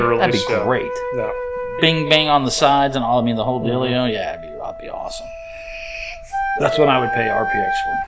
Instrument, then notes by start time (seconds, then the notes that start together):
flute
0.00 B4
2.28 E5
6.30 G5
6.61 E5
6.89 G5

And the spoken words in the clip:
Theater That'd be yeah. great. yeah. Bing, bang on the sides and all. I mean, the whole Mm-hmm. dealio. Yeah, it'd be, that'd be awesome. That's what I would pay RPX for.